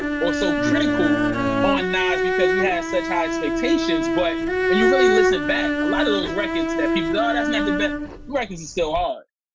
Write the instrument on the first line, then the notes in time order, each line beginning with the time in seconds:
cello
0.00 D4
1.34 C#4
1.77 F#4
2.68 E4
4.47 F#4
5.33 D4
6.26 E4
7.15 D4